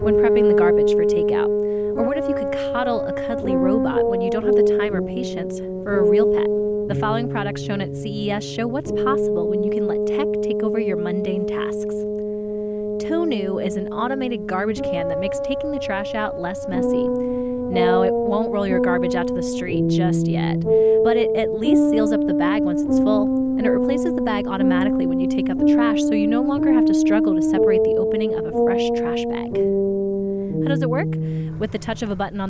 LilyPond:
\new Staff \with { instrumentName = "tuba" } { \time 4/4 \tempo 4 = 61 gis2 cis'4. c'8 | ais8 gis8 fis4 gis4 cis4~ | cis4 gis2.~ | gis2. cis'4~ |
cis'4 b4 ais4 b4 | e4 a4 d'4~ d'16 c'8. | b4 c'4 d'4 dis'4 | a4 ais4 g4 dis4 | }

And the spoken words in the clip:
when prepping the garbage for takeout? Or what if you could coddle a cuddly robot when you don't have the time or patience for a real pet? The following products shown at CES show what's possible when you can let tech take over your mundane tasks. Townew is an automated garbage can that makes taking the trash out less messy. No, it won't roll your garbage out to the street just yet, but it at least seals up the bag once it's full, and it replaces the bag automatically when you take out the trash so you no longer have to struggle to separate the opening of a fresh trash bag. How does it work? With the touch of a button on